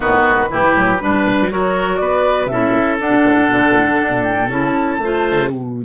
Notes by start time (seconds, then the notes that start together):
0.00 D#3 B3 F#4 B4
0.48 E3 E4 G4
0.76 F#3
1.00 G3 D4 B4
1.48 F#3 F#4 A#4 C#5
1.96 B3 B4 D5
2.46 C#4 E4 A4 E5
2.99 D4 F#5
3.51 D3
4.01 D4
4.23 G5
4.49 C#4 E4 A5
4.98 A3 F4 C5